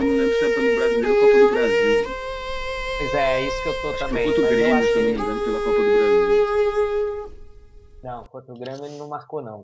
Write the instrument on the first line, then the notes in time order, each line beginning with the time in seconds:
viola
0.00 A#4
1.03 G#4
1.54 A#4
2.05 C5
4.12 A#4
5.17 G#4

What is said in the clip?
eu não lembro se é pelo Brasileiro ou Copa do Brasil. Pois é, é isso que eu tô Acho que também. é contra o Grêmio, se que eu não me ele. engano, pela Copa do Brasil. Não, contra o Grêmio ele não marcou, não.